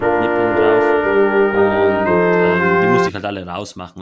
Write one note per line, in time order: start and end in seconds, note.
0.00 0.53 A#3
0.00 1.53 D4
0.00 1.02 F4
0.00 2.05 A#4
0.54 1.03 A3
1.03 2.05 G3
1.03 2.06 G4
1.55 2.58 D#4
2.05 3.08 F3
2.05 2.58 A4
2.05 3.08 C5
2.58 3.09 F4
2.58 3.09 G4